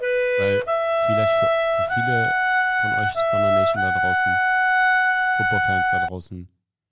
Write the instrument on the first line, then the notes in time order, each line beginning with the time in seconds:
clarinet
0.00 B4
0.66 E5
1.88 F#5
3.14 E5
3.75 F#5